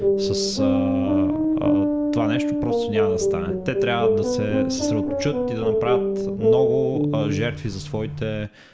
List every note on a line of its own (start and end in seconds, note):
0.00 0.53 G3
0.56 1.06 C4
1.06 1.30 D4
1.30 1.56 D#4
1.62 2.67 D4
2.67 2.93 A#3
2.93 3.19 A3
3.19 3.46 G3
3.47 3.73 F#3
3.73 3.99 G3
3.99 4.22 A3
4.22 4.49 B3
4.51 4.78 C4
4.79 5.06 D4
5.07 5.32 C#4
5.32 5.59 B3
5.60 5.85 A3
5.85 6.38 G3
6.41 6.92 A3
6.92 7.45 D3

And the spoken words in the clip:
с а, а, това нещо просто няма да стане. Те трябва да се съсредоточат и да направят много а, жертви за своите